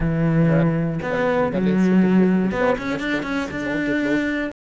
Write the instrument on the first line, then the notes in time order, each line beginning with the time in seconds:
cello
0.00 E3
1.02 B3
1.53 F#3
2.51 B3
2.77 C#4
2.99 D4
3.22 C#4
3.50 D4